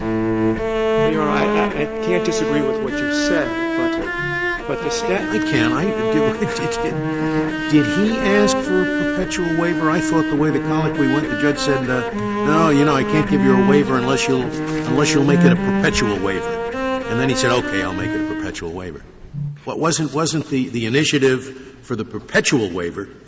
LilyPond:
\new Staff \with { instrumentName = "cello" } { \time 4/4 \tempo 4 = 104 a,4 a4 gis4 a4~ | a4 d'4 e'4 f'4 | ais4 dis'4 a4 ais4 | dis4 dis'8 d'8 c'4 d'4 |
dis'2 dis4 dis'8 d'8 | c'8 ais8 gis4 ais8 gis8 g4 | ais4 dis4. f8 g8 gis8 | ais4 c'8 ais8 c'8 d'8 dis'4 | }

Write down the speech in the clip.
Well, Your Honor, I, I, I can't disagree with what you've said, but but the stat. I can. I did, did, did, he ask for a perpetual waiver? I thought the way the colloquy went, the judge said, uh, "No, you know, I can't give you a waiver unless you'll unless you'll make it a perpetual waiver." And then he said, "Okay, I'll make it a perpetual waiver." What wasn't wasn't the, the initiative for the perpetual waiver